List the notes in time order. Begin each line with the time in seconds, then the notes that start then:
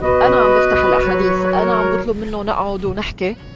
0.00 B3 F#4 B4 D#5
1.04 F#3 C#5
1.54 A#4